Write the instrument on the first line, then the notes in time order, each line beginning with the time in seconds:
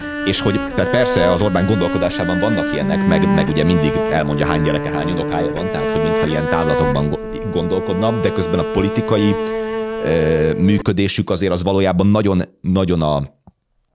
cello
0.00 D4
0.36 C#4
0.70 B3
1.41 C#4
2.11 D4
2.79 G3
3.47 A3
4.16 D3
5.58 A3
6.28 B3
6.95 A3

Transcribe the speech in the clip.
és hogy tehát persze az Orbán gondolkodásában vannak ilyenek, meg, meg ugye mindig elmondja hány gyereke, hány unokája van, tehát hogy mintha ilyen távlatokban gondolkodna, de közben a politikai uh, működésük azért az valójában nagyon, nagyon a,